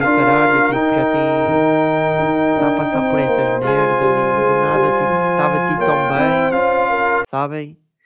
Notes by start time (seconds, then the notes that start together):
0.00 D4 F4 A#4 F5
0.72 D#4 G5
1.46 D#3
2.18 D#4
2.57 D4
2.92 C4 C5
3.26 A#3
3.61 G#3 F4 G#5
3.99 G3
4.35 G#3
4.73 G3
5.08 F3
5.77 A#3 C#5 G5
6.16 C4 E4 C5
6.51 C#4 F4 F5
6.89 A#4